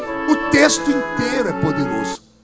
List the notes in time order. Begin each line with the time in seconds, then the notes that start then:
0.00 C#3 E4 A4 C#5
0.39 D3
0.75 E3 G#4 B4
1.10 D4
1.44 F#3 C#4 A4
1.83 G#4